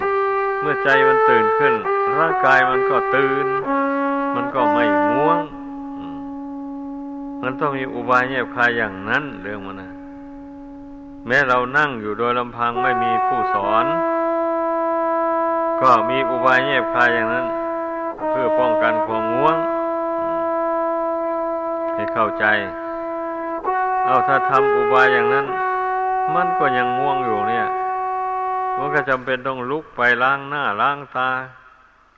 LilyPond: \new Staff \with { instrumentName = "trombone" } { \time 4/4 \tempo 4 = 66 g'4 a'4 g'8 fis'8 g'4 | cis'4 d'4 cis'2~ | cis'1~ | cis'2 fis'4 e'4~ |
e'1 | dis'4 e'2.~ | e'2 fis'4 gis'4 | fis'1 | }